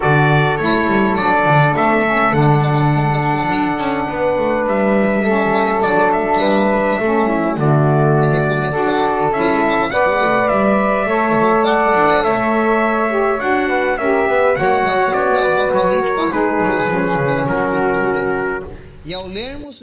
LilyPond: <<
  \new Staff \with { instrumentName = "trumpet" } { \time 4/4 \tempo 4 = 103 d''4 cis''4 d''4 e''4 | fis''1 | e''2 d''8 e''4.~ | e''4 d''2. |
e''4 fis''4 e''2 | fis''4 e''2 fis''4 | e''4 fis''4 d''4 cis''4 | b'2 ais'2 | }
  \new Staff \with { instrumentName = "flute" } { \time 4/4 a'1~ | a'2. b'4~ | b'4 a'2 b'4 | a'8 e'8 fis'2 a'4~ |
a'4 d''2 cis''4 | d''4 cis''2~ cis''8 b'8 | ais'8 b'8 cis''4. b'4 ais'8 | gis'2 fis'2 | }
  \new Staff \with { instrumentName = "saxophone" } { \time 4/4 fis'4 e'4 d'4. cis'8 | d'1~ | d'4 cis'4 d'2 | cis'4 a2 fis'4 |
e'4 b'2 a'4~ | a'2~ a'8 g'8 fis'4 | g'4 fis'2~ fis'8. e'16 | dis'4 cis'2. | }
  \new Staff \with { instrumentName = "double bass" } { \time 4/4 d4 a8 g8 fis8 d8 a4 | d2 d'8 cis'8 b8 a8 | g2 fis4 g4 | a4 d2 d'4 |
cis'4 b8 a8 g4 a4~ | a8 d'8 a2 d'4 | cis'8 b8 ais8 fis8 b4 fis4 | gis8 fis8 f8 cis8 fis2 | }
>>